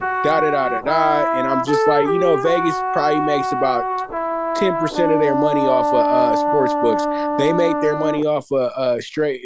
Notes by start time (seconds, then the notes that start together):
0.00 F#4
0.86 E4
1.67 A4
2.05 G4
2.44 F#4
4.11 E4
4.92 D4